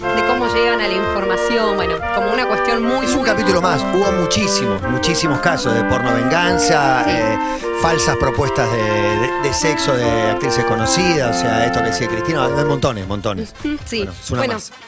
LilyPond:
<<
  \new Staff \with { instrumentName = "flute" } { \time 4/4 \tempo 4 = 150 f''4 d''4 dis''4 d''4 | dis''4 f''4 g''4 dis''8 d''8 | c''4 f''8 e''8 d''2 | c''2 b'4 dis''4 |
f''4 g''4 a''4 ais''4~ | ais''2 a''2~ | a''4 f''4 g''2 | f''2 c''4 d''4 | }
  \new Staff \with { instrumentName = "oboe" } { \time 4/4 c''4 ais'4 c''4 ais'4~ | ais'8 dis''8 d''8 c''8 d''4 c''4 | g'4 c''2 b'4 | g'4 f'4 g'2 |
ais'2 c''4 d''4~ | d''4 c''2. | e''4 a'4 d''4 c''8 g'8 | a'2. ais'4 | }
  \new Staff \with { instrumentName = "clarinet" } { \time 4/4 f'1 | g'4 ais'8 gis'8 g'4. f'8 | e'8 d'8 c'4 a'4 g'4 | dis'4 d'8 c'8 d'4 c'4 |
d'4 dis'2 f'4~ | f'4 g'4 f'2 | e'4 f'2 e'4 | c'2 f'2 | }
  \new Staff \with { instrumentName = "bassoon" } { \time 4/4 a4 ais4 a4 ais4 | dis4 ais4 b4 c'4~ | c'8 b8 a8 g8 f4 g4 | c'8 ais8 gis4 g4 c'4 |
ais4 dis'8 d'8 c'4 ais4~ | ais4 e'4 f'4. e'8 | d'8 cis'8 d'8 c'8 ais4 c'4 | f2. ais4 | }
>>